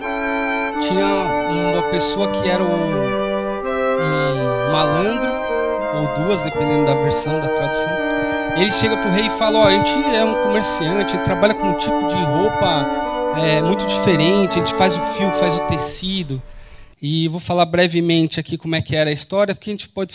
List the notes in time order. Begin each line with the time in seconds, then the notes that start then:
0.00 C#4 E4 A4 G5
0.71 D4 F#5
1.47 D3
2.16 G3 B4 D5
2.90 G4
3.60 C4 C5 E5
3.97 F5
4.34 B3 D5 G5
4.69 F4
5.05 C4 D#4 C5
5.47 A#3
5.77 G#3 F5
6.50 A#3 D4 A#4
7.23 D#3 D#4 G5
7.95 D4
8.67 C#4 E4 A4
9.37 D4 F#5
9.44 D4
10.11 B3 B4 G5
10.84 C#4 E4 A4
11.55 D4 F#5
12.66 C#4
13.02 B3 B4
13.39 A3
13.74 G3 E5
14.45 A3 C#4 A4
14.82 D5
15.19 D3 F#4